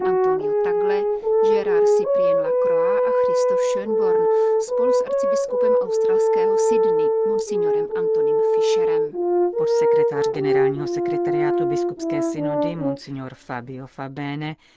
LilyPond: \new Staff \with { instrumentName = "horn" } { \time 4/4 \tempo 4 = 148 fis'4 gis'2 a'4 | gis'4 cis''4 b'2~ | b'4. a'2 b'8~ | b'8 cis''4 b'4 a'4.~ |
a'2~ a'8 gis'4 a'8~ | a'2~ a'8 f'4 ais'8~ | ais'4 a'8 g'4 f'4.~ | f'4. e'4 d'4 cis'8 | }